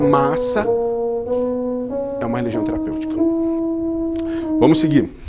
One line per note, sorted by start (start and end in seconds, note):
0.00 0.60 B3
0.63 1.26 A#3
1.26 1.89 B3
1.89 2.52 C#4
2.53 3.16 D#4
3.16 4.41 E4
4.41 5.04 D#4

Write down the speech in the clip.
massa é uma religião terapêutica. Vamos seguir,